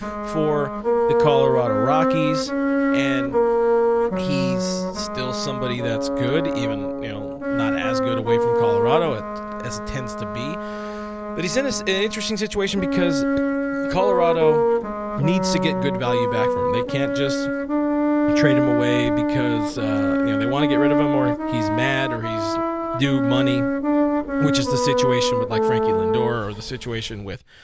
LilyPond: \new Staff \with { instrumentName = "bassoon" } { \time 4/4 \tempo 4 = 73 gis4 ais4 c'4 cis'4 | ais4 fis4 gis4 cis4~ | cis4 cis'8 c'8 ais4 gis4~ | gis2.~ gis8 cis'8~ |
cis'4 b8 ais8 gis8 fis4 b8~ | b8 cis'4 d'2~ d'8 | cis'4 d'4 dis'4 e'4 | cis'4 d'8 cis'8 b4 a4 | }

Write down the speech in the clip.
for the Colorado Rockies, and he's still somebody that's good, even you know not as good away from Colorado as it tends to be. But he's in an interesting situation because Colorado needs to get good value back from him. They can't just trade him away because uh, you know they want to get rid of him or he's mad or he's due money, which is the situation with like Frankie Lindor or the situation with